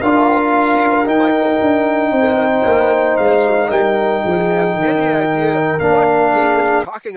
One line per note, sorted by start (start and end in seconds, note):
0.00 1.06 D4
0.00 1.05 F4
0.00 2.11 A#4
0.00 1.06 F5
1.05 5.79 D#4
1.05 1.58 D#4
1.05 3.16 G5
1.61 2.11 D4
2.11 2.64 C4
2.11 3.69 C5
2.64 3.17 A#3
3.16 3.70 G#3
3.16 3.69 F5
3.69 4.23 G3
3.69 4.22 A#4
3.69 5.79 G5
4.22 4.75 F3
4.22 4.73 G#4
4.73 5.80 D#3
4.73 6.31 A#4
5.79 6.85 A#3
5.79 6.84 D4
5.79 6.84 F5
6.33 6.85 G#4